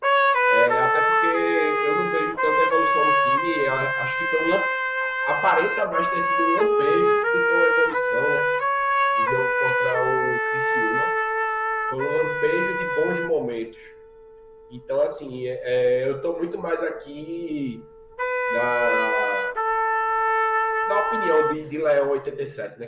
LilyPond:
\new Staff \with { instrumentName = "trumpet" } { \time 4/4 \tempo 4 = 89 cis''8 b'8 a'4 gis'4. c''8 | cis''4 c''2.~ | c''8. cis''4 gis'4 ais'4 b'16~ | b'8. cis''4 b'4 a'4~ a'16~ |
a'4.~ a'16 b'2 a'16~ | a'1~ | a'2. b'4~ | b'4 a'2. | }